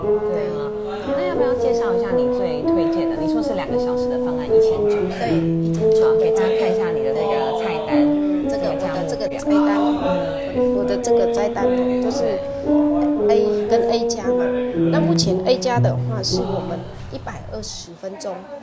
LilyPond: \new Staff \with { instrumentName = "tuba" } { \time 4/4 \tempo 4 = 114 gis2 cis'8 b8 ais4 | b4 e'4 dis'8 cis'8 b4~ | b8 a8 gis8 fis8 e4 a4~ | a2. d'4 |
cis'2 d'4 cis'4 | b4 ais4 b4 cis'4 | d'4 gis4 ais4 b4 | e4 fis4 b,4 fis4 | }